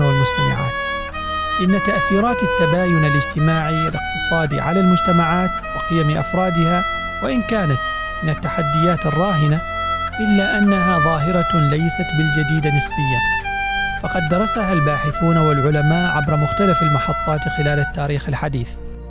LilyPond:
\new Staff \with { instrumentName = "oboe" } { \time 4/4 \tempo 4 = 107 b'4 cis''4 dis''4 cis''4 | b'4 cis''4 dis''8 e''8 fis''4 | e''2 dis''4 e''4~ | e''4 dis''2 e''4 |
dis''4 e''4 fis''4 d''4 | e''4 fis''4. g''8 a''4 | g''4 fis''8 e''8 d''4 e''4 | fis''4 e''2 fis''4 | }